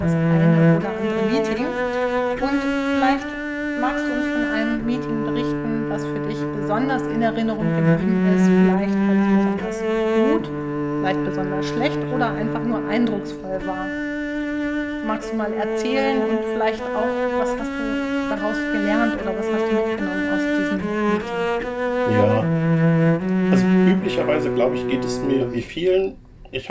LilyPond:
\new Staff \with { instrumentName = "cello" } { \time 4/4 \tempo 4 = 75 e4 a4 b4 cis'4 | d'2 d2~ | d4. e8 fis4 g4 | a4 d2.~ |
d4 d'2 a4~ | a4 b4 cis'4 d'4 | a4 d'4 gis8 ais8 b4 | e4 fis4 b,2 | }